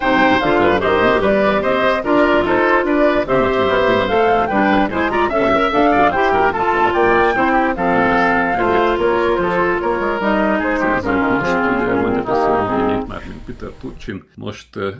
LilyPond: <<
  \new Staff \with { instrumentName = "flute" } { \time 4/4 \tempo 4 = 147 g''4 f''4 dis''4 d''4 | dis''4 d''4 c''4 d''4 | e''2 f''4 g''4 | gis''8 ais''8 e''4 f''4 g''4 |
a''4 g''2 f''4~ | f''2 cis''4 c''4 | cis''4 dis''4 c''4 ais'4 | gis'2 g'4 gis'4 | }
  \new Staff \with { instrumentName = "oboe" } { \time 4/4 c''4. b'8 c''4 b'4 | c''4 ais'4 a'4 b'4 | c''2. b'4 | c''8 d''8 e''4. d''8 c''8 ais'8 |
a'4 d''4 c''8 g'8 a'4~ | a'4 c''4 ais'4 a'4 | ais'2 gis'8 g'8 f'4~ | f'2 dis'2 | }
  \new Staff \with { instrumentName = "clarinet" } { \time 4/4 dis'4 f'4 g'2~ | g'4 f'2. | g'2 a'4 d'4 | e'8 f'8 a'8 ais'8 a'4 g'4 |
f'2 e'4 c'4~ | c'4 f'2.~ | f'4 dis'2 cis'4 | c'4 cis'8 c'8 ais4 c'4 | }
  \new Staff \with { instrumentName = "bassoon" } { \time 4/4 c4 d4 dis4 g4 | c'4 d'4 dis'4 d'4 | c'4 b4 a4 g4 | gis4 cis'4 d'4 e'4 |
f'4 ais4 c'4 f4~ | f4 a4 ais4 f4 | ais8 gis8 g4 gis4 cis8 dis8 | f8 cis8 ais,4 dis4 gis,4 | }
>>